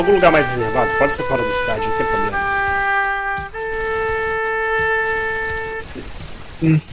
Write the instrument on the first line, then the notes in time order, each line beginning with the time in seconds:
oboe
0.00 G4
0.58 A4
1.17 B4
1.76 A4
2.31 G4
3.52 A4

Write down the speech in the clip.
em algum lugar mais reservado. Pode ser fora da cidade, não tem problema. Hum,